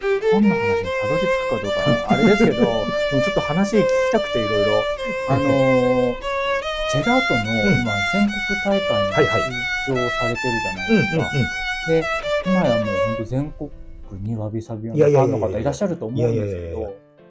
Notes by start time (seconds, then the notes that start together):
0.01 G4
0.21 A4
0.42 A#4
0.83 C5
1.64 D5
2.08 F5
2.51 D5
3.73 C5
4.14 D5
4.96 C5
6.21 C#5
6.62 D#5
7.03 F5
7.44 F#5
7.85 F5
8.28 F#5
8.71 D5
9.11 E5
9.50 F#5
9.95 E5
10.34 A5
10.76 G5
11.18 F#5
12.01 E5
12.22 D5
12.44 C#5
12.64 D5
12.84 C#5